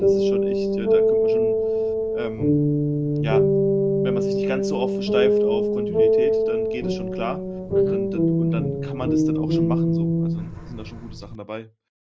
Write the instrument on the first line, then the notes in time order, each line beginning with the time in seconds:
tuba
0.00 G3
0.84 A3
2.39 D3
3.29 G3
5.06 G#3
5.93 A3
6.82 F#3
7.70 G3
8.15 E3
8.57 C#3
9.04 D#3
9.47 E3